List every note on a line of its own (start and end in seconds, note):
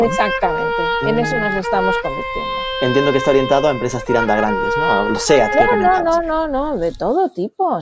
0.00 0.41 C5
0.41 1.21 A#4
1.21 1.61 G#4
1.63 2.03 A#4
2.03 4.05 C5
4.07 4.26 A#4
4.26 4.46 G#4
4.46 5.27 A#4
5.27 6.08 G#4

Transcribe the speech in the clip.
Exactamente, en eso nos mm. estamos convirtiendo. Entiendo que está orientado a empresas tirando a grandes, ¿no? Lo SEAT. No, no, no, no, no, de todo tipo.